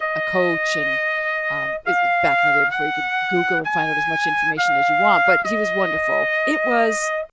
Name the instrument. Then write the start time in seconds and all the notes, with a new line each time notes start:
trumpet
0.00 D#5
1.85 F5
2.70 F#5
3.64 G#5
4.56 F5
5.43 D#5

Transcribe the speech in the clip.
a coach and um, back in the day before you could Google and find out as much information as you want, but he was wonderful. It was